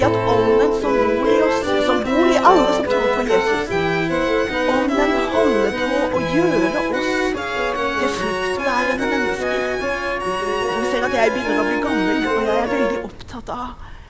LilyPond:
<<
  \new Staff \with { instrumentName = "violin" } { \time 4/4 \tempo 4 = 147 a'2 b'4 c''4 | d''4 e''4 d''4 e''4 | fis''4 g''4 fis''2 | e''4 fis''2 gis''4~ |
gis''4 fis''4 f''4 fis''4 | ais''4 gis''4 fis''4 gis''4~ | gis''4 ais''2 gis''4~ | gis''4 fis''4. dis''8 cis''4 | }
  \new Staff \with { instrumentName = "saxophone" } { \time 4/4 e'2 b'4. a'8 | g'8 f'8 e'4 a'4 b'4 | a'4 g'4 c''4 b'4 | g'4 c''4 b'2~ |
b'2 cis''2~ | cis''4. b'8 ais'4 dis''4 | cis''2.~ cis''8 b'8 | ais'2 c''4 ais'4 | }
  \new Staff \with { instrumentName = "cello" } { \time 4/4 c'2 e'2 | d'4 c'2 b4 | c'8 d'8 e'2 dis'4 | e'2 dis'4 e'4~ |
e'4 fis'4 gis'4 cis'4 | fis'4 f'4 fis'2 | f'4 fis'2~ fis'8 f'8~ | f'4 dis'4 c'4 f'4 | }
  \new Staff \with { instrumentName = "tuba" } { \time 4/4 a,4 a4 gis4 a4 | b4 c'4 fis4 gis4 | a4 e4 b8 a8 b8 c'8~ | c'8 b8 a4 b4 e4 |
e'4 dis'4 cis'8 b8 ais8 gis8 | fis4 cis'4 dis'8 cis'8 b4 | cis'4 fis8 gis8 ais8 b8 cis'4 | d'4 dis'4 a4 ais4 | }
>>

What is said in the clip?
at ånden som bor i oss, som bor i alle som tror på Jesus Ånden holder på å gjøre oss til fruktbærende mennesker. Dere ser at Jeg begynner å bli gammel, og jeg er veldig opptatt av